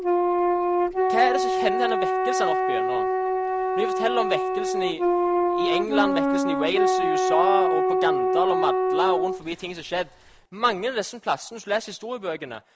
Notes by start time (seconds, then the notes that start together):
0.00 F4
0.90 F#4
4.95 F4
5.85 C#4
6.72 F#4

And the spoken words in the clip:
Hva er det som kjenner denne vekkelsen opp igjennom? Når vi forteller om vekkelsen i, i, England, vekkelsen i Wales og USA, og på Gandal og Madla og rundt forbi ting som skjedde Mange av disse plassene, hvis du leser historiebøkene,